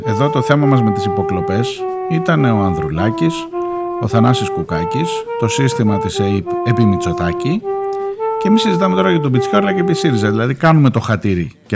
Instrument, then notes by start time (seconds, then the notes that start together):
saxophone
0.00 A4
0.57 G4
1.73 F#4
2.32 G4
2.91 E4
3.48 F4
4.06 G4
4.67 A4
5.24 A#4
5.83 A4
6.11 G4
6.41 F4
7.60 G4
8.16 A4
9.29 G4